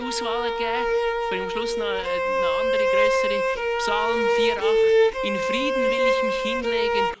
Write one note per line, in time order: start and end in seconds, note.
0.00 2.03 A#4
2.03 3.56 C5
3.56 4.58 A#4
4.60 5.11 A4
5.13 6.61 C5
6.61 7.12 A#4